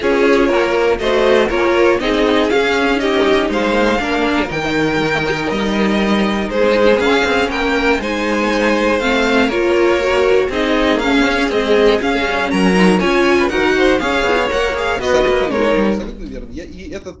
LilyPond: <<
  \new Staff \with { instrumentName = "violin" } { \time 4/4 \tempo 4 = 120 cis''2 dis''4 cis''4 | dis''4 f''4 dis''4 f''4~ | f''4 g''2 dis''4~ | dis''4 c''4 f''4 g''4 |
gis''2 f''4 cis''4~ | cis''4 dis''4 f''4 dis''4 | f''4 ais''4 gis''4 fis''4 | f''4 fis''8 f''8 dis''4 cis''4 | }
  \new Staff \with { instrumentName = "violin" } { \time 4/4 gis'4 ais'4 c''4 ais'4 | gis'2 g'4 c''4 | ais'1~ | ais'4 gis'2 ais'4 |
c''2. ais'4~ | ais'4 gis'2.~ | gis'4 ais'4 cis''8. b'16 ais'8 c''8 | cis''2 b'4 ais'4 | }
  \new Staff \with { instrumentName = "viola" } { \time 4/4 f'2 fis'4 f'4 | dis'4 cis'4 dis'2 | d'4 dis'2.~ | dis'2 cis'2 |
dis'2 c'4 f'4 | fis'4 dis'4 cis'4 gis4 | cis'4. dis'8 f'4 fis'4 | gis'4 ais'8 gis'8 fis'4 dis'4 | }
  \new Staff \with { instrumentName = "cello" } { \time 4/4 cis'4 ais4 a4 ais4 | c'4 cis'2 gis4 | ais4 dis2 g4~ | g4 gis4 cis'8 c'8 ais4 |
gis2 a4 ais4~ | ais4 c'4 cis'4 c'4 | cis'4 fis4 cis'4 dis'4 | cis'8 b8 ais4 b8 ais8 gis8 g8 | }
>>